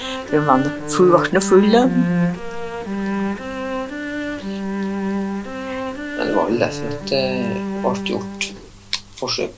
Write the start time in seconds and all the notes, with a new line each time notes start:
0.00 C4
0.27 D4
0.79 D3
1.31 G3
1.83 F3
2.34 A#3
2.85 G3
3.38 C4
3.89 D4
4.41 G3
5.44 C4
5.95 D4
6.50 D3
7.00 G3